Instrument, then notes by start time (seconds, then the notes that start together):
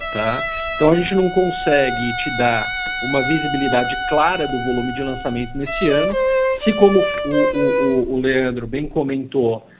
violin
0.00 E5
0.91 F#5
5.66 E5
5.89 D5
6.11 C5
6.61 D5
7.31 C5
7.54 B4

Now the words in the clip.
Tá? Então a gente não consegue te dar uma visibilidade clara do volume de lançamento nesse ano. Se, como o, o, o Leandro bem comentou,